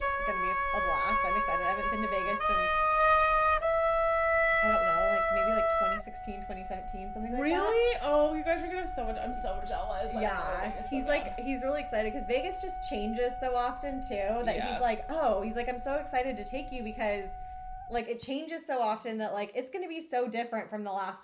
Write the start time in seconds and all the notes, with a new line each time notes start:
0.00 C#5
2.39 D#5
3.61 E5
5.98 F#5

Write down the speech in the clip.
going to be a, a blast. I'm excited. I haven't been to Vegas since I don't know, like maybe like 2016, 2017, something like that. Really? Oh, you guys are gonna have so much. I'm so jealous. Yeah, wanna go to Vegas so he's like he's really excited because Vegas just changes so often too that Yeah. he's like, oh, he's like, I'm so excited to take you because like it changes so often that like it's gonna be so different from the last